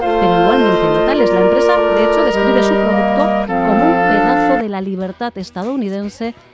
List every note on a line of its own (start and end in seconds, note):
0.00 1.16 A3
0.00 2.32 F4
0.00 1.16 C5
0.00 0.58 F5
0.58 1.15 D#5
1.15 1.73 A#3
1.15 3.47 A#4
1.15 2.30 D5
1.73 2.31 A3
2.30 3.47 G3
2.30 2.87 G4
2.30 3.45 D#5
2.87 3.45 A#3
3.47 4.61 F3
3.47 4.02 C4
3.47 4.61 A4
3.47 4.61 F5
4.02 4.60 D4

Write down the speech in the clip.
pero igualmente letales. La empresa, de hecho, describe su producto como un pedazo de la libertad estadounidense